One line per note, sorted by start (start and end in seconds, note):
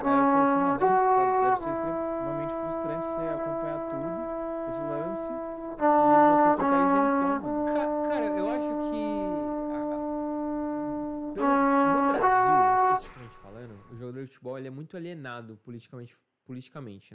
0.00 0.80 C#4
0.80 1.59 F#4
1.59 5.78 E4
5.78 6.58 D4
6.60 7.40 C#4
7.40 11.38 D4
11.38 12.18 C#4
12.21 13.01 F#4